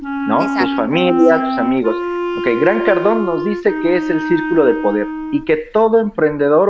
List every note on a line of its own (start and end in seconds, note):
0.00 0.89 C#4
0.89 1.80 C4
1.81 3.63 F4
3.63 5.45 D#4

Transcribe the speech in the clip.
¿no? Tus familias, tus amigos. Ok, Gran Cardón nos dice que es el círculo de poder y que todo emprendedor